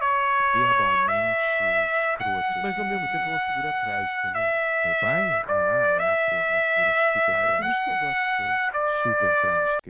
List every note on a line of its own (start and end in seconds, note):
0.00 1.08 C#5
1.08 2.17 E5
2.19 4.34 F#5
4.34 5.43 E5
5.48 5.99 D5
5.99 7.62 E5
7.62 8.71 F#5
8.73 9.79 D5